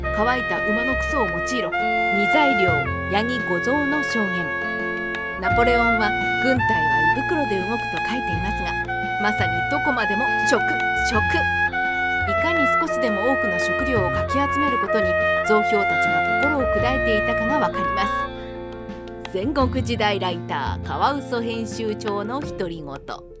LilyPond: \new Staff \with { instrumentName = "trumpet" } { \time 4/4 \tempo 4 = 105 dis''2. f''4~ | f''4 cis''2.~ | cis''4. f''4 fis''4 a''8~ | a''8 gis''2. fis''8~ |
fis''4. gis''4 fis''4 gis''8~ | gis''8 fis''4 e''4 dis''4.~ | dis''4 cis''4 dis''4 f''4~ | f''4 dis''2 cis''4 | }